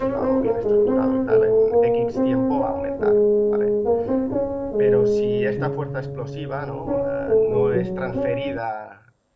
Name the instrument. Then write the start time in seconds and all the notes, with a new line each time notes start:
tuba
0.00 C#4
0.21 C4
0.44 A#3
0.63 G#3
0.86 C4
1.28 A3
1.70 A#3
2.16 C4
2.55 C#4
2.99 G#3
3.85 A#3
4.07 C4
4.31 C#4
4.71 G#3
5.57 C#3
6.86 C#4
7.28 A3
7.49 G#3
7.73 F#3
8.14 C#4